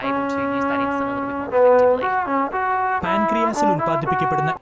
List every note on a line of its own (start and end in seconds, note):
0.02 1.51 C#4
1.51 2.01 B3
2.01 2.26 F#4
2.26 2.51 C#4
2.51 3.02 F#4
3.03 3.53 E4
3.54 3.78 D4
3.78 4.03 E4
4.06 4.56 F#4